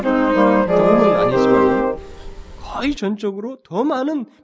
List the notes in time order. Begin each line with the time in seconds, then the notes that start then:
0.00 G#3 C4 D#4 C5
0.32 G3 A#3
0.64 F3 G#3 G#4 D5
1.30 D#3 C4 G4 C5